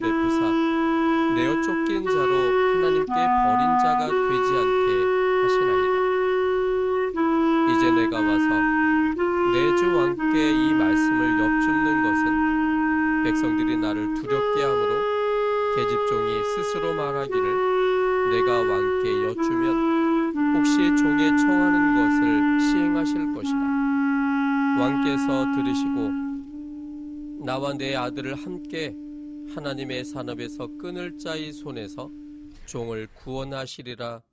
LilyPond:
\new Staff \with { instrumentName = "clarinet" } { \time 4/4 \tempo 4 = 59 e'2 fis'4 b4 | fis'2. e'4 | dis'4 f'4 dis'2~ | dis'2 gis'2~ |
gis'4 fis'2 e'4 | d'2. cis'4~ | cis'2 d'2~ | d'1 | }